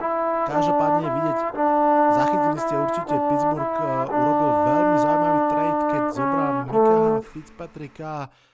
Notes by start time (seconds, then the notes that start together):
0.00 E4
0.51 D4
1.02 E4
1.54 D4
2.56 E4
3.07 D4
3.56 E4
4.10 D4
6.14 C#4
6.71 A3